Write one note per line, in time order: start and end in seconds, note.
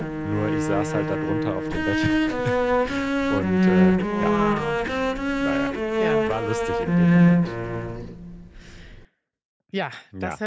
0.00 1.71 D#3
1.74 2.30 D#4
2.30 2.87 B3
2.88 3.42 C#4
3.42 3.99 F#3
4.02 4.57 G#3
4.57 4.85 A#3
4.88 5.16 C4
5.16 5.73 C#4
5.75 6.31 A3
6.31 6.86 A#3
6.86 7.43 F3
7.45 8.02 A#2